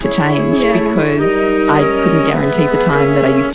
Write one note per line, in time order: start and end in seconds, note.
0.00 1.17 C#4
0.00 1.17 E4
0.00 1.17 G#4
0.00 1.18 C#5
1.17 2.34 G3
1.17 1.75 D#4
1.17 2.34 A#4
1.17 2.34 D#5
1.77 2.34 C#4
2.34 2.91 G#3
2.34 2.93 B3
2.34 3.52 G#4
2.34 3.52 E5
2.91 3.50 A#3
2.91 3.53 C#4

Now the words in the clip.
to change Yeah. because I couldn't guarantee the time that I used